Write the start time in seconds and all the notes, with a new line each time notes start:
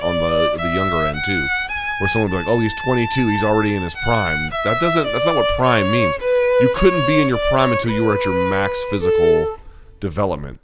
0.00 D5
0.58 E5
1.13 F#5
1.68 G#5
2.27 A5
3.94 F#5
4.51 E5
5.04 D5
5.62 C#5
6.20 B4
6.75 C#5
7.33 D5
7.56 C#5
7.87 B4
8.99 A4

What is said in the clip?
on the the younger end too, where someone will be like, "Oh, he's 22, he's already in his prime." That doesn't that's not what prime means. You couldn't be in your prime until you were at your max physical development.